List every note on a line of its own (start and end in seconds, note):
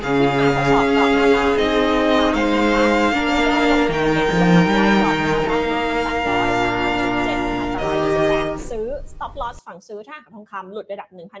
0.00 0.77 C#3
0.00 1.57 C#4
0.00 2.34 G#4
0.00 1.57 F5
0.77 1.55 C#4
1.56 2.34 C4
1.56 3.13 D#4
1.56 2.34 D#5
2.34 3.11 G#3
2.34 3.13 C5
2.34 3.89 F5
3.11 3.89 A#3
3.11 3.89 D4
3.11 8.58 A#4
3.89 4.28 D#3
3.89 6.23 D#4
3.89 5.48 G5
4.32 4.66 F3
4.66 5.05 G3
5.05 5.44 D#3
5.48 6.25 A#3
5.48 7.77 F5
6.24 7.80 A#2
6.24 7.80 D4
7.77 8.58 D#3
7.77 8.59 G4
7.77 8.55 D#5